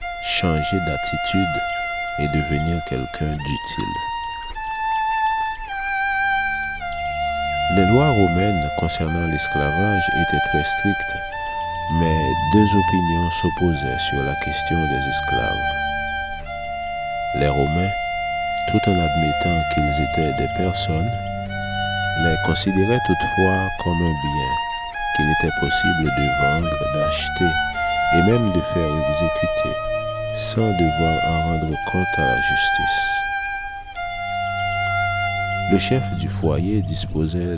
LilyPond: \new Staff \with { instrumentName = "violin" } { \time 4/4 \tempo 4 = 53 f''2. ais''4 | a''4 g''4 f''2 | g''2 a''2 | g''2~ g''8 f''4.~ |
f''2. fis''4 | gis''4 ais''4 gis''8 fis''8 f''8 dis''8 | fis''8 f''8 dis''2 f''4 | g''2 f''2 | }